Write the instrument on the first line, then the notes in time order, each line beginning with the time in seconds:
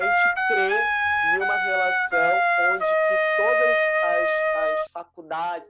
trumpet
0.00 F5
0.36 F#5
0.69 G#5
1.40 F#5
2.11 F5
2.80 D#5